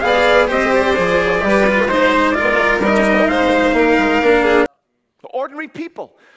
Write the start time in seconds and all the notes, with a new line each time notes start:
0.00 B3 G#4 D5 F5
0.47 C4 G4 C5 D#5
0.74 D5
0.95 F3 G#4
1.41 G3 G4 B4
1.66 F4
1.86 G#3 D#4 C5
2.31 F4 D5
2.37 A#4
2.79 G3 D#4
2.85 D#5
3.27 G#3 C5 F5
3.73 A#3 A#4
3.98 G#3
4.22 A#3 D4
4.43 G#4